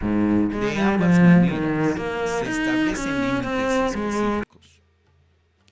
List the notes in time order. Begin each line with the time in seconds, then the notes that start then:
0.01 G#2
0.51 G#3
0.75 G3
0.99 F3
1.50 D#3
1.96 A#3
2.45 D#4
2.96 C#4
3.43 C4
3.94 G#3